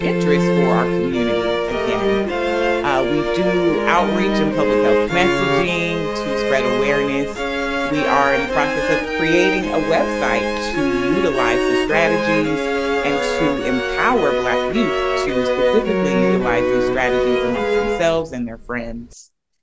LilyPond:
<<
  \new Staff \with { instrumentName = "violin" } { \time 4/4 \tempo 4 = 106 c''2 d''4 dis''4 | f''4 d''2 dis''4 | c''4 f''4 dis''2~ | dis''4 f''4 g''4 gis''4 |
g''4 gis''2. | ais''4 gis''4 f''2 | fis''4 dis''4 e''4 dis''4 | cis''4 b'4 dis''4 f''4 | }
  \new Staff \with { instrumentName = "violin" } { \time 4/4 a'2 ais'2 | c''4 ais'2. | gis'4 cis''4 c''2~ | c''4 cis''2 c''4 |
ais'4 c''2 cis''4~ | cis''4 c''4 cis''2~ | cis''4 b'4 cis''4 b'4 | ais'4 fis'4 b'2 | }
  \new Staff \with { instrumentName = "viola" } { \time 4/4 f'2. g'4 | f'2. dis'4~ | dis'4 f'8 g'8 gis'2~ | gis'2 ais'4 dis'4~ |
dis'2. f'4 | fis'4 gis'2. | fis'1~ | fis'4 dis'4 fis'4 gis'4 | }
  \new Staff \with { instrumentName = "cello" } { \time 4/4 f2 ais4 a8 g8 | a4 ais4. gis8 g4 | gis4 cis4 gis2~ | gis4 cis'4 c'8 ais8 c'8 d'8 |
dis'4 gis2 cis'4 | dis'4 gis4 cis'4 b4 | ais4 b4 ais4 b4 | fis4 b,4 b8 ais8 gis4 | }
>>